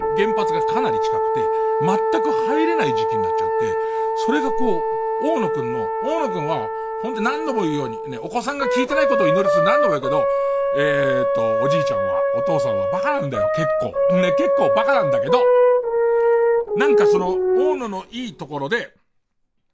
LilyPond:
\new Staff \with { instrumentName = "horn" } { \time 4/4 \tempo 4 = 108 a'1~ | a'1~ | a'1~ | a'2.~ a'8 b'8 |
cis''4 d''4 cis''2~ | cis''1 | dis''4 cis''2~ cis''8 b'8~ | b'8 ais'4. gis'4 fis'4 | }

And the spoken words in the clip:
原発がかなり近くて、全く入れない時期になっちゃって、それがこう、大野くんの、大野くんは、本当に何度も言うように、ね、お子さんが聞いてないことを祈りつつ何度も言うけど、えー、っと、おじいちゃんは、お父さんはバカなんだよ、結構。ね、結構バカなんだけど、なんかその、大野のいいところで、